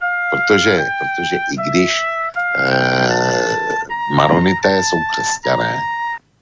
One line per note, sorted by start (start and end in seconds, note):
0.00 0.77 F5
0.77 1.54 G5
1.56 2.33 E5
2.34 2.70 F5
2.70 3.09 G5
3.09 3.86 A5
3.88 4.62 A#5
4.62 5.38 A5
5.42 6.18 A#5